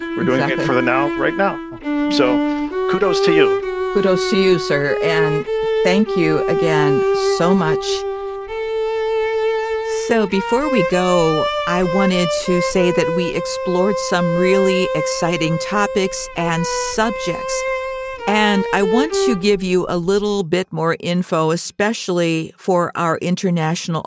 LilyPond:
\new Staff \with { instrumentName = "violin" } { \time 4/4 \tempo 4 = 99 e'2. d'4~ | d'8 fis'8 g'4 fis'2 | gis'4 a'4 g'2~ | g'2 a'2~ |
a'4 ais'8 c''8 d''4. c''8 | d''8 c''8 b'4 c''2~ | c''2. b'4 | c''2 ais'4 a'8 g'8 | }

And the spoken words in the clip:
we're doing exactly. it for the now, right now. So kudos to you. Kudos to you, sir. And thank you again so much. So before we go, I wanted to say that we explored some really exciting topics and subjects and I want to give you a little bit more info, especially for our international